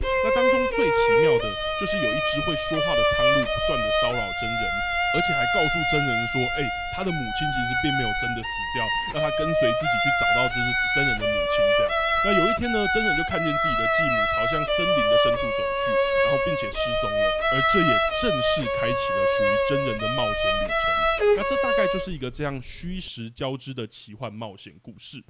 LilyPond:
\new Staff \with { instrumentName = "violin" } { \time 4/4 \tempo 4 = 87 c''4 ais'4 dis''2 | d''4 dis''4 f''2~ | f''2~ f''16 fis''4.~ fis''16~ | fis''16 ais''4 dis''4 f''4 fis''8.~ |
fis''16 d''4 e''4 fis''4 e''8.~ | e''4~ e''16 d''4 cis''4.~ cis''16~ | cis''16 dis''4 e''4 dis''8. cis''4~ | cis''4 dis''4 e''8. gis'16 cis''4 | }